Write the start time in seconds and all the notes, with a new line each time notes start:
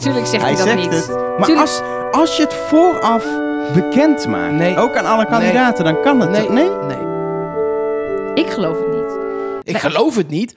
0.00 B2 D4 F#4 B4
1.06 B3 F#4 B4 D5
2.14 C#4 E4 E5
2.69 A4
3.21 D4 F#5
4.82 C#4
5.33 B3 B4
5.90 A3
6.44 G3 E5
6.96 E3 G4
7.51 A3 A4
8.06 G3
8.56 A3 C#4
9.10 G4